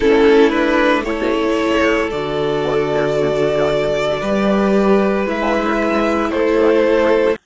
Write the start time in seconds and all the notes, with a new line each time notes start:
0.00 A3 C#4 E4 A4
0.49 D4 B4
1.04 E4 A4 C#5
2.10 D3 F#4 D5
4.20 G3 G4 B4
5.25 G#3 E4 E5
6.30 A3 A4 C5